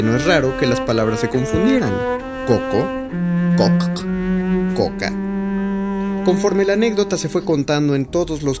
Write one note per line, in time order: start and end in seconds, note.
0.00 0.44 D4
0.45 0.89 C4
0.90 1.34 A#3
1.35 1.79 A3
1.79 2.20 B3
2.20 3.08 C4
3.12 3.97 F3
3.97 4.84 F#3
4.84 7.48 G3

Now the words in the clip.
no es raro que las palabras se confundieran. Coco, coc, coca. Conforme la anécdota se fue contando en todos los